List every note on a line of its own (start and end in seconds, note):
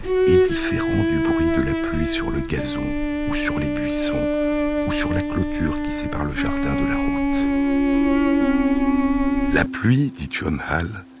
0.04 0.48 F#4
0.48 2.52 E4
2.56 6.35 D4
6.35 9.65 C#4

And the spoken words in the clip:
est différent du bruit de la pluie sur le gazon ou sur les buissons ou sur la clôture qui sépare le jardin de la route. La pluie, dit John Hall,